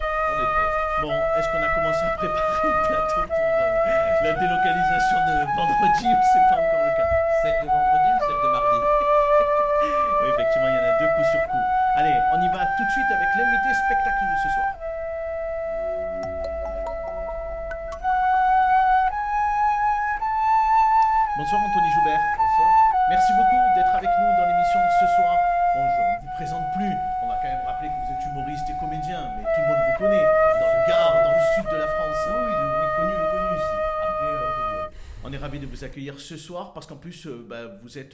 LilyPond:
\new Staff \with { instrumentName = "flute" } { \time 4/4 \tempo 4 = 55 dis''4 e''4 dis''4 e''4 | fis''4 gis''8 fis''8 e''4 fis''8 d''8~ | d''4. e''4 fis''4 g''8~ | g''4. e''2~ e''8~ |
e''8 fis''4 gis''4 a''4 gis''8~ | gis''8 a''8 fis''4 f''2 | fis''2. e''8 dis''8 | e''4 dis''2. | }